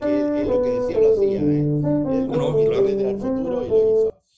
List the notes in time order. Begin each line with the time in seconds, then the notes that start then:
0.01 D4
0.47 B3
0.93 A3
1.16 G3
1.38 D3
1.83 D4
2.04 C4
2.30 B3
2.51 A3
2.74 G3
3.21 C4
3.44 B3
3.69 A3